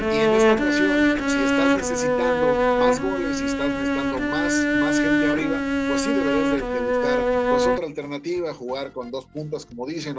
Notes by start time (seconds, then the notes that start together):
0.00 A3
0.58 D4
1.19 C#4
1.79 B3
2.97 C#4
4.17 D4
5.39 C#4
6.59 B3